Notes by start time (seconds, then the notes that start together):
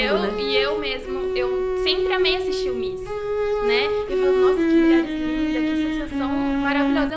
0.00 G#4
1.04 F#4
3.06 G#4
4.09 F#4
4.57 E4
5.04 D#4
6.11 C#4